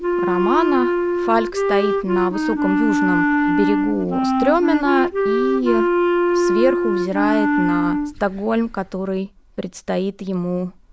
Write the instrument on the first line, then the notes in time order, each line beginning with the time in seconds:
clarinet
0.00 F4
1.52 G4
2.06 F4
2.30 D#4
2.55 D4
4.07 C4
4.57 D4
4.83 F4
5.11 G4
5.62 F4
7.10 D4